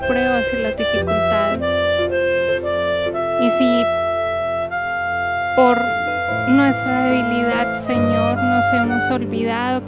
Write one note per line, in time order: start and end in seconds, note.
0.01 0.77 C5
0.77 1.03 D5
1.06 1.58 E5
1.59 2.09 D5
2.09 2.61 C5
2.62 3.13 D5
3.13 4.69 E5
4.69 7.82 F5
7.83 8.35 D#5
8.35 8.87 F5
8.87 9.13 F#5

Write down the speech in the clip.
pruebas y las dificultades. Y si por nuestra debilidad, Señor, nos hemos olvidado